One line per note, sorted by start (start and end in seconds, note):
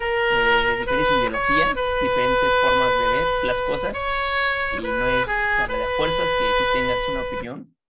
0.00 0.86 A#4
0.86 1.30 B4
1.32 1.75 C#5
1.75 3.93 B4
3.93 4.80 C#5
4.83 5.26 B4
5.26 5.68 G#4
5.68 7.43 B4